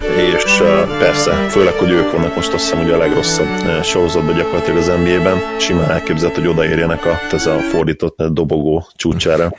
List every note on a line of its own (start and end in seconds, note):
0.00 0.41 D4
0.00 0.47 F#4
0.00 0.44 A4
0.00 0.64 D5
0.44 0.86 G3
0.44 0.85 G4
0.44 0.65 B4
0.64 0.85 C#5
0.64 0.85 E5
0.85 1.28 D3
0.85 1.28 A4
0.85 1.49 D5
0.85 1.29 F5
1.28 1.50 G3
1.28 1.49 A#4
1.28 1.72 E5
1.50 1.71 A3
1.50 1.89 A4
1.50 1.69 C#5
1.69 2.13 A#3
1.69 1.91 D5
1.69 2.16 D5
1.89 2.14 D4
1.89 2.11 G4
2.14 2.98 A3
2.14 2.99 C#4
2.14 7.82 A4
2.14 3.01 E5
2.98 3.20 D3
2.98 3.85 D4
2.98 3.86 F#5
3.22 3.42 E3
3.42 3.64 F#3
3.65 3.85 D3
3.85 6.95 A3
3.85 6.95 C#4
3.85 6.97 E5
6.95 7.38 D4
6.95 7.58 F#5
7.38 7.81 C#4
7.38 7.82 E4
7.58 7.68 G5
7.72 7.82 A5